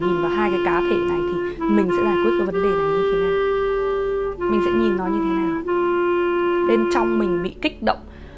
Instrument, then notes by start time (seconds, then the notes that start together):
clarinet
0.00 F4
1.56 E4
1.86 F4
2.50 G4
4.37 F4
5.01 E4
5.63 F4